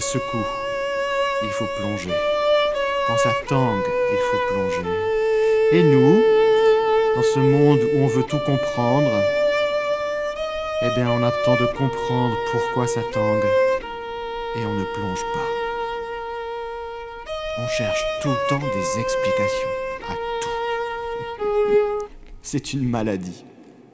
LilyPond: \new Staff \with { instrumentName = "violin" } { \time 4/4 \tempo 4 = 87 cis''2. d''4 | cis''4 b'2 a'4~ | a'1 | d''2. dis''4 |
d''4 ais'2 c''4 | ais'1~ | ais'4 dis''4. cis''8 c''4~ | c''4 ais'2 gis'4 | }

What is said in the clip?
secoue, il faut plonger. Quand ça tangue, il faut plonger. Et nous, dans ce monde où on veut tout comprendre, eh bien, on a temps de comprendre pourquoi ça tangue et on ne plonge pas. On cherche tout le temps des explications à tout. C'est une maladie.